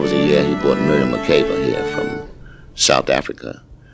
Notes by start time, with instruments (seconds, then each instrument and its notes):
0.00 cello F#3, viola D4, violin A4 D5
0.29 violin E5
0.58 cello G3, violin B4
1.11 cello A3, viola C#4, violin A4
1.69 cello D3, viola A3, violin F#5